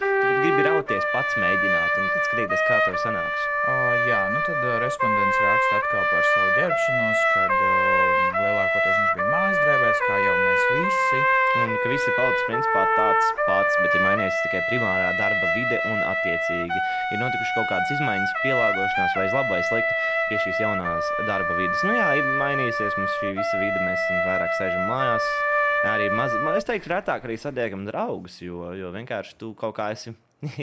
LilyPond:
\new Staff \with { instrumentName = "trumpet" } { \time 4/4 \tempo 4 = 72 g'4 d''2 dis''8 d''8~ | d''2 c''4 d''4 | e''4 c''4 e''4 d''4 | b'4 c''4 b'4 a'4 |
d''4 e''2. | fis''2 e''8 fis''16 g''16 e''4~ | e''4 d''2. | e''2 d''2 | }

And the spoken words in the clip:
tu pat gribi rauties pats mēģināt, un tad skatīties, kā tev sanāks. Uh, jā, nu tad respondents raksta atkal par savu ģērbšanos, kad uh, lielākoties viņš bija mājas drēbēs, kā jau mēs visi. Un ka viss ir palicis principā tāds pats, bet ir mainījies tikai primārā darba vide un attiecīgi ir notikušas kaut kādas izmaiņas, pielāgošanās vai labi vai slikti pie šīs jaunās darba vidas. Nu jā, ir mainījusies mums šī visa vide, mēs vairāk sēžam mājās. Arī maz, es teiktu, retāk arī satiekam draugus, jo, jo vienkārši tu kaut kā esi